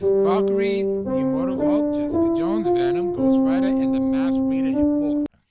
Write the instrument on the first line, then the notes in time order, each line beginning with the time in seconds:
tuba
0.00 G3
1.05 C4
1.59 D4
2.13 E4
2.63 F4
3.16 C4
4.73 D4